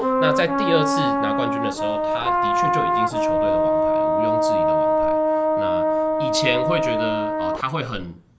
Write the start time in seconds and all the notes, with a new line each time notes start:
0.00 C4
0.45 C#4
1.76 D#4
2.23 F4
3.11 D#4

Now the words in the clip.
那在第二次拿冠军的时候，他的确就已经是球队的王牌，毋庸置疑的王牌。那以前会觉得哦、他会很，